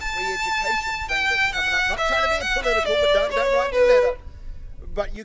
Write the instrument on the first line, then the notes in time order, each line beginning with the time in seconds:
violin
0.00 A5
1.08 G5
1.52 F#5
1.97 E5
2.40 F#5
2.63 E5
2.85 D5
3.30 C#5
3.72 B4